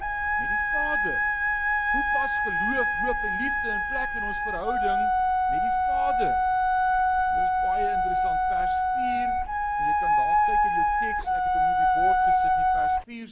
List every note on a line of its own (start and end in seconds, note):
0.00 4.60 G#5
4.60 9.45 F#5
9.46 11.22 G#5
11.24 13.00 F#5